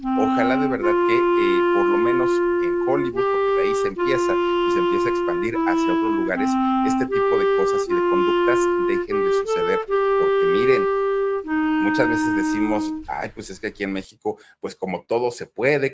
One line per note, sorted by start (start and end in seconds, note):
0.00 0.79 C4
0.79 3.13 F4
3.13 3.92 G4
3.95 5.50 F4
5.50 6.29 E4
6.32 7.08 C4
7.08 7.86 G4
7.86 9.05 F4
9.08 9.44 G4
9.44 9.84 A4
9.88 11.44 G4
11.44 13.02 D#4